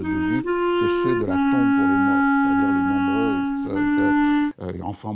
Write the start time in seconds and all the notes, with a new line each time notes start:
0.00 D#4
0.43 F4
1.25 C#4
3.71 D4